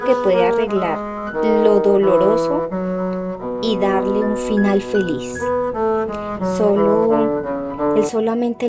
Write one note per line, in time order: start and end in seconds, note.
0.00 0.32 B3
0.32 0.66 A#3
0.67 1.32 G#3
1.32 1.99 D#3
2.00 2.68 E3
2.70 3.37 F#3
3.38 5.38 B2
5.38 5.72 B3
5.73 6.06 A3
6.07 6.39 G#3
6.39 6.72 F#3
6.74 7.08 E3
7.08 7.42 D3
7.42 7.75 C#3
7.77 8.09 D3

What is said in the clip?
que puede arreglar lo doloroso y darle un final feliz. Solo, Él solamente